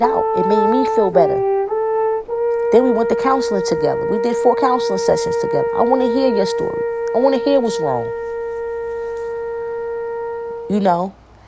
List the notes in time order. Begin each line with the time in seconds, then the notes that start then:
0.01 A4
1.13 G4
1.67 A4
2.28 A#4